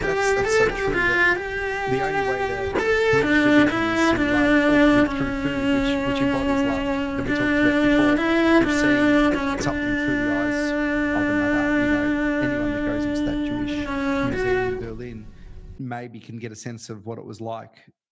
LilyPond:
\new Staff \with { instrumentName = "cello" } { \time 4/4 \tempo 4 = 130 g'4 a'8 g'8 f'4 g'4~ | g'2 a'4 d'4 | e'4 d'2 cis'4~ | cis'2.~ cis'8. d'16~ |
d'4.~ d'16 e'4 d'4~ d'16~ | d'16 cis'8 d'2.~ d'16~ | d'1~ | d'2 cis'4 fis'4 | }